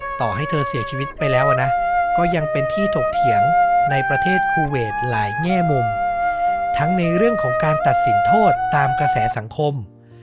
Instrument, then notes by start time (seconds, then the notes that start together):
flute
0.00 C#5
1.18 D#5
1.57 F5
2.37 D#5
3.12 F5
3.88 G5
4.69 G#5
5.47 F5
7.02 D#5
7.80 F5
8.55 F#5